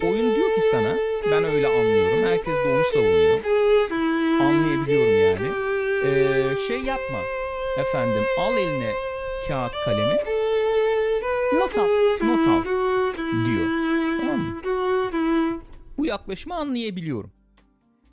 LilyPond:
\new Staff \with { instrumentName = "violin" } { \time 4/4 \tempo 4 = 123 a'2~ a'8 gis'8 a'4~ | a'4 b'4 a'4 gis'4 | e'2 a'4 g'4~ | g'2 c''2~ |
c''1 | d''4 a'2 b'4 | gis'4 e'4 fis'4 e'4~ | e'2 fis'4 e'4 | }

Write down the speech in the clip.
oyun diyor ki sana ben öyle anlıyorum. Hı. Herkes de onu savunuyor. Anlayabiliyorum yani. Ee, şey yapma efendim al eline kağıt kalemi Not al. not al diyor. Tamam mı? Bu yaklaşımı anlayabiliyorum.